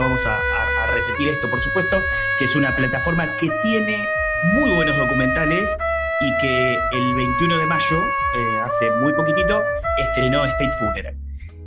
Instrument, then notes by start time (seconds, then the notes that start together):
trumpet
0.00 B4
1.14 C#5
3.47 D#5
5.79 E5
6.92 C#5
8.66 D5
9.83 E5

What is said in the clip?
vamos a, repetir esto, por supuesto, que es una plataforma que tiene muy buenos documentales y que el 21 de mayo, eh, hace muy poquitito, estrenó State Funeral.